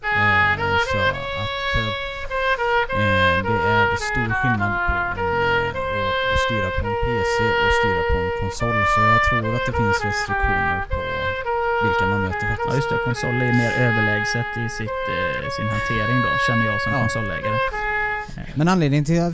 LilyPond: \new Staff \with { instrumentName = "oboe" } { \time 4/4 \tempo 4 = 105 gis'4 ais'8 c''8 cis''2 | c''8 ais'8 c''4 ais'4 gis'8 fis'8 | f'4 ais'4 c''2 | ais'2. d''4~ |
d''8 c''8 ais'8 gis'8 g'4 c''4 | ais'4. gis'8 ais'4 gis'4~ | gis'2 c''4 cis''4~ | cis''2~ cis''8 c''8 gis'4 | }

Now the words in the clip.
Eh, så att för eh, det är stor skillnad på en eh, styra på en PC och styra på en konsol. Så jag tror att det finns restriktioner på vilka man möter faktiskt. Ja just det, konsol är mer överlägset i sitt, eh, sin hantering då, känner jag som Ja. konsolägare. Eh, Men anledningen till att